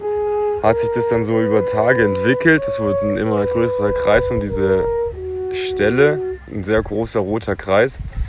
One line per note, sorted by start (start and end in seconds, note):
0.00 0.63 G#4
0.64 1.27 A#4
1.29 2.54 B4
2.54 3.18 C#5
3.22 4.49 B4
4.49 5.12 A#4
5.13 6.38 F#4